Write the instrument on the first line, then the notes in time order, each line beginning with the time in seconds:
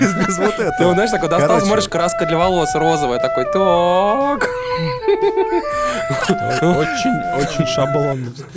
flute
0.00 E5
0.63 F#5
1.24 D5
1.91 E5
2.49 F#5
3.12 E5
3.44 D5
3.75 C#5
4.37 B4
5.00 A4
5.62 D5
5.92 E5
6.25 F5
7.51 E5